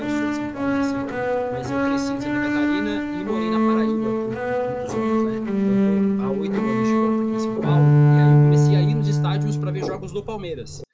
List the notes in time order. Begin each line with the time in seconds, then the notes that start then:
0.00 D4
0.54 C#4
1.10 B3
1.66 C#4
2.20 D4
3.26 A3
4.34 B3
4.92 A3
5.46 G3
6.56 A3
7.64 D3